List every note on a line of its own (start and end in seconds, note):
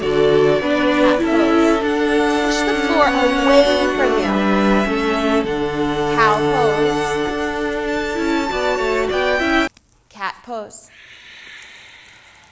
0.00 0.60 D3
0.00 0.61 F#4
0.00 0.61 A4
0.00 1.22 D5
0.60 1.21 B3
0.60 1.17 D4
0.60 1.21 B4
1.17 1.82 C#4
1.17 1.78 E4
1.17 3.03 A4
1.25 1.84 E5
1.81 3.02 D4
1.81 2.71 D4
1.81 4.22 F#5
2.71 3.01 C#4
3.03 3.33 B3
3.03 3.64 C#4
3.03 3.64 C#5
3.33 3.64 A#3
3.64 3.95 B3
3.64 4.84 D4
3.64 4.25 F#4
3.95 4.24 A3
4.22 4.84 G3
4.22 4.88 B4
4.22 5.43 E5
4.84 5.44 A3
4.84 5.45 C#4
4.84 8.50 A4
5.44 7.26 D3
5.44 8.14 D4
5.44 7.86 F#5
7.29 8.19 D4
7.86 9.07 A5
8.14 8.49 C#4
8.14 8.45 E4
8.49 8.78 B3
8.49 9.40 F#4
8.49 8.76 D5
8.76 9.08 A3
8.76 9.06 C#5
9.08 9.40 B3
9.08 9.39 D5
9.08 9.67 G5
9.39 9.67 C#4
9.39 9.67 E4
9.39 9.67 E5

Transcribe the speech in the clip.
Cat pose. Push the floor away from you. Cow pose. Cat pose.